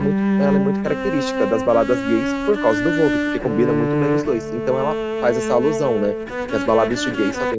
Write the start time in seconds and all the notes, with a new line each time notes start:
0.00 G3
0.84 C4
1.69 C#4
2.54 D4
3.44 D3
4.25 A3
6.29 B3
6.49 C#4
6.69 A3
6.93 D4
7.14 C#4
7.33 B3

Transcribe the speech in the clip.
é muito, ela é muito característica das baladas gays por causa do Vogue, porque combina muito bem os dois. Então ela faz essa alusão, né? Que as baladas de gays só tem